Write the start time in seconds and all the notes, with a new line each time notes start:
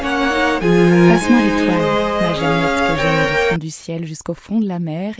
0.00 A#3 C#4 C#5 F#5
0.29 D#4
0.60 F3 F4 G#4 G#5
0.90 A#4
1.19 G#3 D#4 C5
1.78 G#4 D#5
2.35 C#4 C#5 F5
2.97 C4 A#4 G5
3.28 A#3